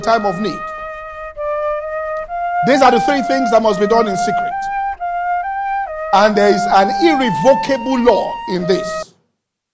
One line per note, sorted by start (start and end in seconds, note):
0.00 1.35 D#5
1.35 1.80 D5
1.80 2.25 D#5
2.27 2.72 F5
2.73 3.17 G5
3.17 3.62 F5
3.63 4.06 D#5
4.06 4.50 F5
4.50 4.95 G5
4.99 5.42 F5
5.42 5.86 G5
5.86 6.31 D#5
6.32 6.77 F5
6.79 7.22 G5
7.22 7.66 A5
7.66 8.56 A#5
8.58 9.03 D#5